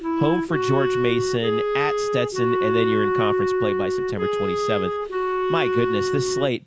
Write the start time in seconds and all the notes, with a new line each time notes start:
0.00 E4
0.47 F#4
1.40 G#4
2.32 F#4
4.15 G#4
5.09 F#4